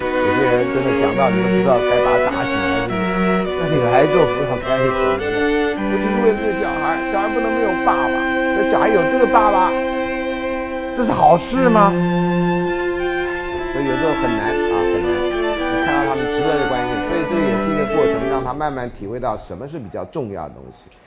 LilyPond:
<<
  \new Staff \with { instrumentName = "violin" } { \time 4/4 \tempo 4 = 104 b'4 cis''2 d''8 e''8 | fis''4 e''4 d''2 | e''4 fis''4 g''2~ | g''1~ |
g''1 | a''2~ a''8 g''8 a''4~ | a''2~ a''8 g''16 a''16 g''4 | fis''2 e''2 | }
  \new Staff \with { instrumentName = "violin" } { \time 4/4 fis'4. gis'8 ais'4 b'4 | cis''4 ais'4 b'2 | c''8 b'8 a'4 b'4 c''4~ | c''1~ |
c''1~ | c''1 | e''4 a'4 d''4. e''16 a'16~ | a'4 b'2 a'8 g'8 | }
  \new Staff \with { instrumentName = "viola" } { \time 4/4 dis'4 cis'4 fis'2 | cis'4 fis'2. | g'4 d'2 e'4~ | e'1~ |
e'1 | f'1 | e'4 f'2 e'4 | d'2. cis'4 | }
  \new Staff \with { instrumentName = "cello" } { \time 4/4 b4 ais4 fis4 b4 | ais4 fis4 b2 | c'4 d'4 g4 c'4~ | c'1~ |
c'1 | f2 f'4. e'8 | d'8 cis'8 d'8 c'8 b8 a8 b8 cis'8 | d'8 cis'8 b8 a8 g4 a4 | }
>>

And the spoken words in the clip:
有些人真的讲到你都不知道该把他打醒还是，那你来做辅导干什么呢？我就是为了这小孩，小孩不能没有爸爸，可小孩有这个爸爸，这是好事吗？唉，所以有时候很难啊，很难。你看到他们直来的关系，所以这个也是一个过程，让他慢慢体会到什么是比较重要的东西。